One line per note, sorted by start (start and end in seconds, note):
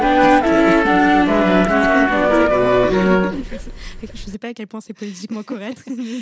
0.00 0.43 B3
0.00 0.42 D4
0.00 0.41 B4
0.00 0.41 G5
0.41 0.86 C#4
0.41 0.84 E4
0.41 1.24 A4
0.41 0.82 E5
0.84 1.67 D4
0.84 1.27 D4
0.84 1.25 F#5
1.26 1.44 G#3
1.26 1.68 B4
1.26 2.09 E5
1.44 1.65 F#3
1.67 1.86 G#3
1.67 2.09 C#4
1.67 2.29 F#4
1.86 2.06 A#3
2.09 2.50 B3
2.09 2.29 D4
2.09 2.93 D5
2.29 2.49 E4
2.29 2.49 A#4
2.49 2.89 B2
2.49 3.32 F#4
2.49 2.91 B4
2.89 3.31 F#3
2.89 3.33 A#4
2.89 3.35 C#5